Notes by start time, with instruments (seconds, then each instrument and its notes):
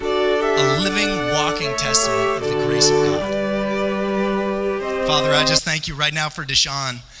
0.00 cello D4, viola F#4, violin A4 D5
0.39 viola G4, violin E5
0.78 viola A4, violin D5 F#5
1.60 cello A3, violin C#5 E5
2.01 viola G4
2.38 cello D3, viola F#4, violin A4 D5
3.19 cello G3, viola G4, violin B4
4.79 cello C4, violin C5 D#5